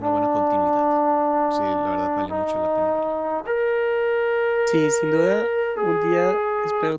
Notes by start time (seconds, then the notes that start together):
0.00 D4
2.29 D#4
3.46 A#4
5.76 G#4